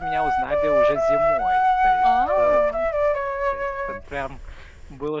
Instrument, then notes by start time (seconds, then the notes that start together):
flute
0.00 F#5
0.49 D5
0.94 E5
1.38 F#5
2.27 D5
2.72 E5
2.92 D5
3.14 C#5